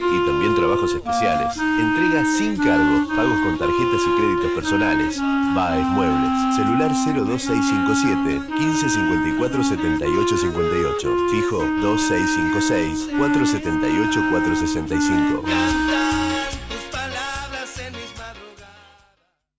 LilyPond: \new Staff \with { instrumentName = "clarinet" } { \time 4/4 \tempo 4 = 117 f'2 ais4 dis'4~ | dis'4 d'4 dis'4 f'4~ | f'4 dis'4 cis'4 c'4~ | c'2~ c'8 cis'4.~ |
cis'8 dis'2 cis'8 dis'8 f'8~ | f'8 gis'4 f'4 dis'4.~ | dis'4. d'4 dis'4.~ | dis'4 d'4 dis'2 | }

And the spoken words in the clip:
Y también trabajos especiales. Entrega sin cargo. Pagos con tarjetas y créditos personales. Baez Muebles. Celular 02657 1554 7858. Fijo 2656 478 465. Cantan tus palabras en mis madrugadas.